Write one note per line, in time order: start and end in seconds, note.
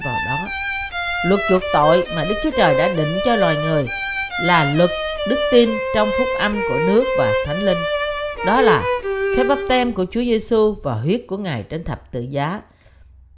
0.00 0.45 A5
0.45 0.90 G5
0.91 1.35 F5
1.35 1.57 E5
1.61 1.82 D5
1.82 2.04 C5
2.05 2.50 D#5
2.51 2.94 C5
2.94 3.84 D5
3.86 4.30 G5
4.30 4.74 F5
4.74 5.17 D#5
5.17 5.62 D5
5.65 6.52 C5
6.52 6.97 A#4
7.00 7.45 C5
7.45 8.36 D5
8.36 8.57 A#4
8.57 8.79 A4
8.79 9.02 B4
9.02 9.92 G4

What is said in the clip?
vào đó. Luật chuộc tội mà Đức Chúa Trời đã định cho loài người là luật đức tin trong phúc âm của nước và thánh linh. Đó là phép bắp tem của Chúa Giêsu và huyết của Ngài trên thập tự giá.